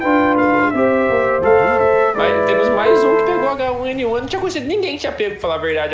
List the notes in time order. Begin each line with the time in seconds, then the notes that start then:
0.00 D4 F4 B4 G5
0.37 F5
0.70 C4 G4 C5 E5
1.09 A#3
1.42 A3 A4 F5
1.79 E5
2.14 G#3 E4 B4 D5
2.82 A3 A4 C5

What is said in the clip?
Ô, louco. No duro. Mas temos mais um que pegou H1N1. Eu não tinha conhecido ninguém que tinha pego, pra falar a verdade.